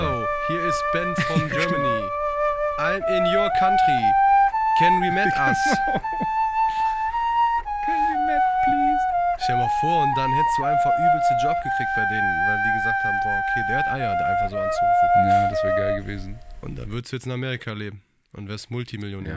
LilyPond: \new Staff \with { instrumentName = "flute" } { \time 4/4 \tempo 4 = 120 d''2. cis''4 | d''2 e''4 fis''4 | g''4 a''4 g''2 | a''2~ a''16 ais''4 gis''8.~ |
gis''16 fis''2 f''8 fis''8 gis''8.~ | gis''16 ais''4 f''2 g''8.~ | g''1 | f''4 dis''8 f''4. dis''4 | }